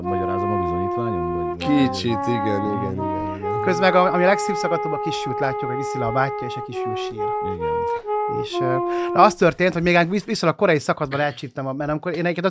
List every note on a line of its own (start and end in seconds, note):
0.00 1.56 F4
1.56 2.01 C4
2.03 2.92 C#4
2.94 3.38 D#4
3.38 6.68 G#4
6.68 7.13 F#4
7.14 7.56 G#4
7.56 8.01 A#4
8.03 8.47 G#4
8.48 9.37 F4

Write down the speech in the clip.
Magyarázom a bizonyítványom? Vagy, vagy Kicsit, igen, igen, igen, igen. közben meg, ami a legszívszakadtóbb a kisfiút látjuk, hogy viszi le a bátyja, és a kisfiú sír. Vagy, igen. És na, az történt, hogy még visz- viszonylag korai szakaszban elcsíptem, mert amikor én egyébként a